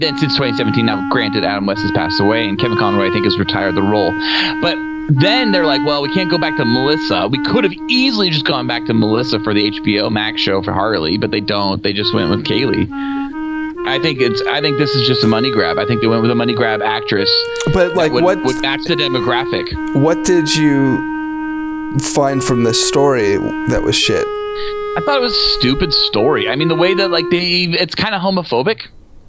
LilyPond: \new Staff \with { instrumentName = "clarinet" } { \time 4/4 \tempo 4 = 70 cis'2 dis'4 f'4 | dis'2 d'4 dis'4~ | dis'8 d'8 dis'2.~ | dis'2 f'8 dis'8 cis'8 dis'8 |
f'8 g'8 gis'2. | ais'4 dis'4 f'4 dis'4~ | dis'2 fis'4 dis'4 | gis'2~ gis'8 fis'8 f'4 | }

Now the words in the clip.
then since 2017 now granted adam west has passed away and kevin conroy i think has retired the role. But then they're like, well, we can't go back to Melissa. We could have easily just gone back to Melissa for the HBO Max show for Harley, but they don't. They just went with Kaley. I think it's. I think this is just a money grab. I think they went with a money grab actress. But like, would, what would match the demographic? what did you find from this story that was shit? I thought it was a stupid story. I mean, the way that like they, it's kind of homophobic